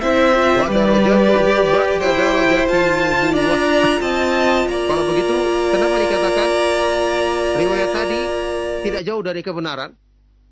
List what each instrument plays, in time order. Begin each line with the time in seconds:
0.00 cello C4, viola E4, violin C5 E5
0.34 viola F4
0.66 cello G3, viola G4, violin B4 D5
1.36 cello G4
1.99 cello E4, violin C5 G5
2.68 viola F4, cello F4, violin A5
3.32 cello D4, violin D5 A#5
4.00 cello C4, violin D#5 A5
4.67 cello A#3, violin D5 A#5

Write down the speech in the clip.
wa darajatuhu ba'da darajatin nubuwah. Kalau begitu, kenapa dikatakan riwayat tadi tidak jauh dari kebenaran?